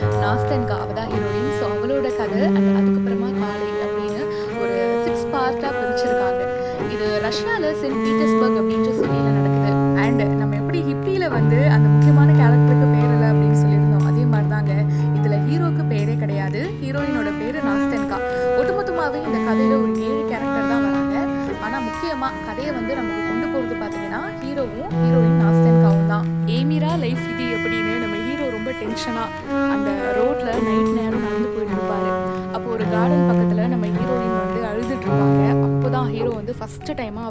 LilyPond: \new Staff \with { instrumentName = "double bass" } { \time 4/4 \tempo 4 = 53 gis,4 gis4 g4 gis4 | ais4 b4 gis4 a4 | cis2 d2~ | d2. d'8 cis'8 |
b4 a4 cis'4 dis'4 | e'2 e2 | e'4. dis'8 cis'8 b8 a8 gis8 | fis4 f4 fis4 cis4 | }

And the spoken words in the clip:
நாஸ்தன்கா அவ தான் ஹீரோயின் ஸோ அவளோட கதை அண்ட் அதுக்கப்புறமா காலை அப்படின்னு ஒரு சிக்ஸ் பார்ட்டாக பிரிச்சிருக்காங்க. இது ரஷ்யாவில் சென்ட் பீட்டர்ஸ்பர்க் அப்படின்ற சிட்டியில் நடக்குது. அண்ட் நம்ம எப்படி ஹிப்பியில் வந்து அந்த முக்கியமான கேரக்டருக்கு பேர் இல்லை அப்படின்னு சொல்லியிருந்தோம். அதே மாதிரி தாங்க இதில் ஹீரோக்கு பேரே கிடையாது. ஹீரோயினோட பேர் நாஸ்தன்கா. ஒட்டுமொத்தமாகவே இந்த கதை கதையில் ஒரு ஏழு கேரக்டர் தான் வராங்க. ஆனால் முக்கியமாக கதையை வந்து நமக்கு கொண்டு போகிறது பார்த்தீங்கன்னா ஹீரோவும் ஹீரோயின் நாஸ்தன்காவும் தான். ஏமிரா லைஃப் இது எப்படின்னு நம்ம ஹீரோ ரொம்ப டென்ஷனாக அந்த ரோட்டில் நைட் நேரம் நடந்து போயிட்டுருப்பாரு. அப்போ ஒரு கார்டன் பக்கத்தில் நம்ம ஹீரோயின் வந்து அழுதுட்டு இருப்பாங்க அப்போ தான் ஹீரோ வந்து ஃபஸ்ட்டு டைமாக